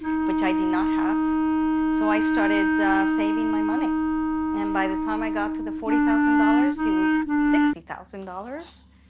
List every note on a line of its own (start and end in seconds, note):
0.00 5.81 D#4
5.85 6.74 D4
6.74 7.23 D#4
7.25 7.73 D4